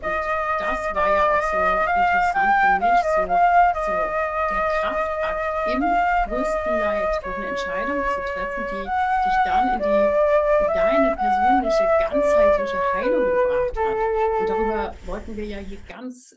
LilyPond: \new Staff \with { instrumentName = "flute" } { \time 4/4 \tempo 4 = 129 dis''2 d''4 dis''4 | f''4 g''4 f''8 dis''8 f''4 | dis''1~ | dis''8 f''4 dis''2 cis''8~ |
cis''2. fis''4~ | fis''4 d''2 e''4 | fis''4 e''4 d''4 cis''4 | b'4. a'2~ a'8 | }